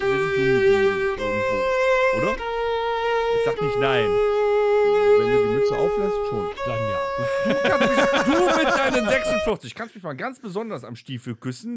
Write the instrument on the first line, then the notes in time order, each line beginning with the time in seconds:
violin
0.00 G4
1.18 C5
2.38 A#4
3.56 G#4
6.56 C#5
8.91 D#5